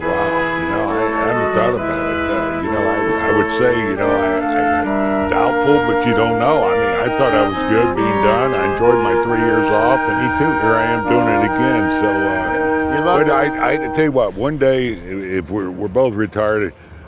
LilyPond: <<
  \new Staff \with { instrumentName = "flute" } { \time 4/4 \tempo 4 = 136 b'2 cis''4 dis''4 | e''2 cis''2~ | cis''4 d''8 e''8 f''4 e''4 | f''1 |
g''4 gis''4 ais''4 gis''4~ | gis''4 g''2.~ | g''4 f''4 g''2~ | g''1 | }
  \new Staff \with { instrumentName = "oboe" } { \time 4/4 gis'2 a'2 | b'2 a'2~ | a'4 g'4 a'4 ais'4~ | ais'2. d''4 |
dis''2 cis''4 c''4 | ais'1~ | ais'1~ | ais'1 | }
  \new Staff \with { instrumentName = "clarinet" } { \time 4/4 e'2. fis'4 | e'1~ | e'4 d'2.~ | d'2. ais'4~ |
ais'4 dis'8 f'8 g'2 | f'4 dis'2.~ | dis'4 f'4 dis'2~ | dis'1 | }
  \new Staff \with { instrumentName = "bassoon" } { \time 4/4 e2 a4 gis8 fis8 | gis2 a2~ | a4 ais4 a4 g4 | ais1 |
dis'8 d'8 c'4 g4 gis4 | ais4 dis2. | dis'4 d'4 dis'2 | dis1 | }
>>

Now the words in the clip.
Oh wow! You know, I, I haven't thought about it. Uh, you know, I, I would say, you know, I, I, I doubtful, but you don't know. I mean, I thought I was good being done. I enjoyed my three years off, and Me too. Here I am doing it again. So, uh, Yeah. You love But I, I tell you what, one day if we're we're both retired.